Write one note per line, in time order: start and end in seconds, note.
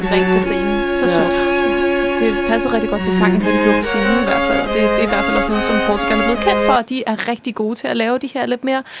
0.00 0.42 F#3
0.00 0.43 F#4
0.00 3.39 C#5
0.00 0.45 A5
0.43 2.97 C#4
0.43 2.96 F4
0.43 2.94 G#5
2.94 3.40 F#3
2.94 3.17 F#4
2.94 3.36 A#5
3.17 3.38 F4
3.40 3.84 G#3
3.40 3.81 D#4
3.40 3.83 C5
3.40 3.83 G#5
3.81 4.03 A#3
3.81 4.24 A#4
3.81 4.64 C#5
3.81 4.25 F#5
4.03 4.24 C4
4.24 4.66 C#4
4.24 6.76 G#4
4.24 4.65 F5
4.64 5.10 G#3
4.64 5.07 C5
4.64 5.07 D#5
5.07 5.51 C#4
5.07 5.50 C#5
5.07 5.49 F5
5.51 5.94 C4
5.51 5.94 D#5
5.51 5.94 F#5
5.94 6.35 C#4
5.94 6.36 C#5
5.94 6.34 F5
6.34 6.76 G#3
6.34 6.76 C5
6.34 6.76 D#5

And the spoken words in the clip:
i ring på scenen. Så Ja. smukt. ja. Det passede rigtig godt til sangen, hvad de gjorde på scenen i hvert fald. Og det, det er i hvert fald også noget, som Portugal er blevet kendt for, og de er rigtig gode til at lave de her lidt mere